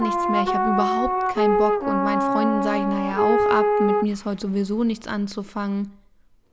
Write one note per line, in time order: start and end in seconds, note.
0.00 0.45 F4
0.46 1.36 F#4
1.36 1.80 G#4
1.80 3.15 C#4
3.15 4.06 G#4